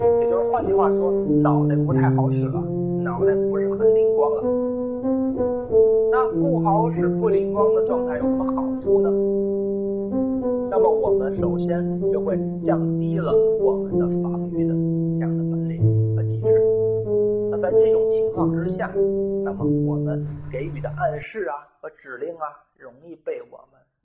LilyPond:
\new Staff \with { instrumentName = "tuba" } { \time 4/4 \tempo 4 = 95 ais4 g4 d4 c4 | f4 g4 a4 b4 | c'8 b8 a4 e4 f8 g8 | a8 b8 c'4 g2 |
c'8 b8 a8 g8 f4 g8 f8 | e4 a8 g8 f4 e4~ | e4 a,4 a4 gis4 | a4 e8 fis8 g4 d4 | }